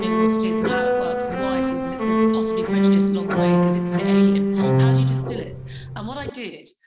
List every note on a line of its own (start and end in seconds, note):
0.00 0.66 A3
0.66 1.32 B3
1.33 1.99 C4
1.99 2.65 A3
2.66 3.32 G3
3.34 3.97 F3
3.97 4.61 G3
4.61 5.27 C3